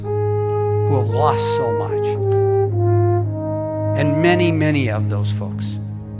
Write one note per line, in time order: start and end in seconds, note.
0.03 1.08 G#4
1.08 1.88 A#4
1.88 2.15 G#4
2.16 2.70 G4
2.70 3.24 F4
3.24 4.59 D#4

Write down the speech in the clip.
who have lost so much. And many, many of those folks